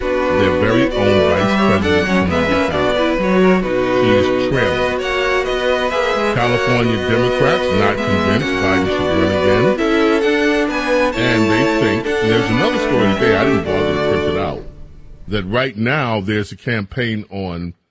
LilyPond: <<
  \new Staff \with { instrumentName = "violin" } { \time 4/4 \tempo 4 = 132 b'4. cis''8 d''4 e''4 | fis''4 e''4 d''4 cis''4 | b'2 dis''4 fis''4 | dis''4 e''4 fis''4 dis''4~ |
dis''4. e''4 fis''4 d''8~ | d''4. e''4 fis''4 gis''8~ | gis''8 a''2 fis''4.~ | fis''8 e''4. d''2 | }
  \new Staff \with { instrumentName = "violin" } { \time 4/4 fis'2 b'4. cis''8 | d''8 cis''8 b'4 fis'8 b'4 ais'8 | fis'2 b'4 cis''4 | b'2 cis''4 b'4~ |
b'2~ b'8 fis'4.~ | fis'8 b'4 a'2 b'8~ | b'8 cis''2 a'4 b'8~ | b'4 a'8 g'8 fis'2 | }
  \new Staff \with { instrumentName = "viola" } { \time 4/4 d'4. e'8 fis'4 g'4 | a'8 cis'8 b8 cis'8 d'8 e'8 fis'4 | dis'2 fis'2~ | fis'4 gis'4 fis'2~ |
fis'4. b4 cis'4 d'8 | e'8 fis'4 e'4 d'4.~ | d'8 e'2 d'4.~ | d'4 cis'4 a2 | }
  \new Staff \with { instrumentName = "cello" } { \time 4/4 b2~ b8 a8 g4 | d'8 fis8 gis8 ais8 b4 fis4 | b,2 b4 ais4 | b4 ais8 gis8 ais4 b4~ |
b4 a8 gis4 ais4 b8~ | b4. cis'4 d'4 b8~ | b8 a2 d'8 cis'8 b8 | a8 g8 a4 d2 | }
>>